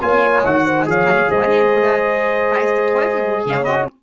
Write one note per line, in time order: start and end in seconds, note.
0.00 0.44 A#3
0.00 0.44 F4
0.00 0.64 C#5
0.00 0.43 G#5
0.44 0.87 D#3
0.44 0.85 F#4
0.44 0.87 F#5
0.64 0.86 C5
0.85 1.06 F3
0.85 3.65 G#4
0.85 1.29 C#5
0.85 1.30 F5
1.06 1.28 F#3
1.29 3.45 G#3
1.29 3.45 C5
1.29 3.46 D#5
3.45 3.88 C#3
3.45 3.88 C#5
3.45 3.64 F5
3.64 3.88 F#4
3.64 3.85 D#5